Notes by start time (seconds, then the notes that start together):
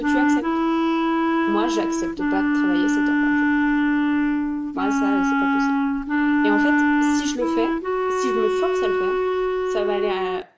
0.00 D4
0.41 E4
2.17 D4
4.74 C#4
6.06 D4
7.37 E4
7.81 F#4